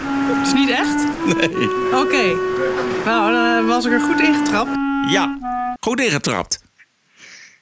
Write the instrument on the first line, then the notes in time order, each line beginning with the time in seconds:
clarinet
0.00 C#4
0.75 D4
1.16 E4
1.51 F#4
3.09 E4
3.83 D4
4.61 C#4
5.38 B3